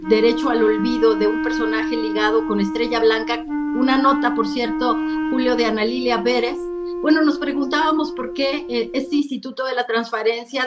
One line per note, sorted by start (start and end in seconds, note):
0.00 3.45 D#4
3.45 4.60 D4
4.60 5.75 D#4
5.75 9.20 F4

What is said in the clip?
derecho al olvido de un personaje ligado con Estrella Blanca, una nota, por cierto, Julio de Ana Lilia Pérez, bueno, nos preguntábamos por qué eh, este Instituto de la Transparencia